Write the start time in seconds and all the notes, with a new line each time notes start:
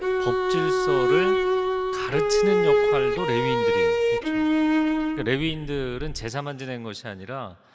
0.00 F#4
2.12 G#4
3.16 A#4
4.23 D#4